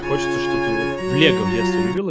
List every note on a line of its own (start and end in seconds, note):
0.00 0.98 C#3
0.00 0.98 F4
0.00 1.98 C#5
0.00 0.97 G#5
0.97 1.97 F#3
0.97 1.46 F#4
0.97 1.95 A#5
1.46 1.95 F4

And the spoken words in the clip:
хочется что-то... Вот в Лего в детстве любил